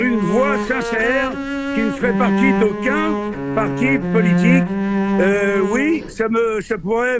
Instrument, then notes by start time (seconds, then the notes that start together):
cello
0.00 G#3
0.66 A#3
1.01 C4
1.32 C#4
2.03 G3
2.66 G#3
3.34 C#3
4.01 F3
4.66 G3
5.33 G#3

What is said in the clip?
une voix sincère qui ne ferait partie d'aucun parti politique. Euh, oui, ça, me, ça pourrait